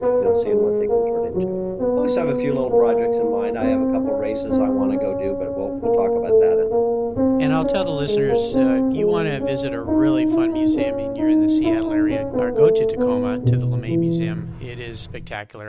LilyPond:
\new Staff \with { instrumentName = "tuba" } { \time 4/4 \tempo 4 = 134 b8 ais8 gis4 ais4 fis4 | b2 ais2 | c'4 cis'4 c'4 cis'4~ | cis'4 ais4 a4 ais4 |
c'4 cis'4 gis8 ais8 c'4 | gis4 cis'4 dis'4 e'8 dis'8 | cis'4 dis'4 e'8 dis'8 cis'8 b8 | a4 b4 b,4 e4 | }